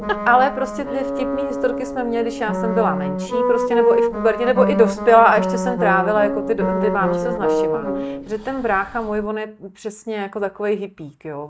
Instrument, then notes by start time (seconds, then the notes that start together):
bassoon
0.00 G#3
0.83 C#3
2.47 F#3
3.28 B3
3.69 A#3
4.11 G#3
4.54 G3
4.95 G#3
5.35 F#3
5.76 F3
6.13 C#3
6.59 F#3
6.98 F3
7.40 D#3
7.80 C#3